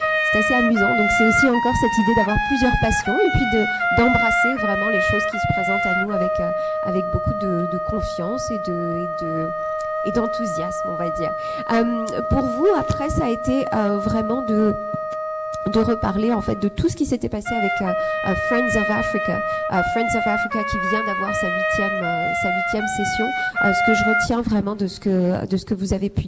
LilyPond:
\new Staff \with { instrumentName = "trumpet" } { \time 4/4 \tempo 4 = 79 dis''4 f''4 ais''4 gis''4 | fis''4 f''4 dis''4 f''4 | dis''1~ | dis''1~ |
dis''1~ | dis''2. f''8 dis''8~ | dis''2 f''4 cis''4 | dis''4 f''4 fis''4 f''4 | }